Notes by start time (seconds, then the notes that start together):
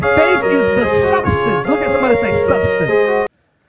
0.00 C#4 G#4 C#5 F5
0.41 F#3 A#4 D#5
0.82 G#3 G#4 C5
1.02 F#4
1.21 C#3 F4 G#4 C#5
1.64 C#4 G#4 C#5 F5
1.86 C4
2.05 A#3 A#4
2.25 G#3
2.45 F#3 D#5
2.87 G#3 G#4 C5
3.07 F#4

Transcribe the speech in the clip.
Faith is the substance. Look at somebody say substance.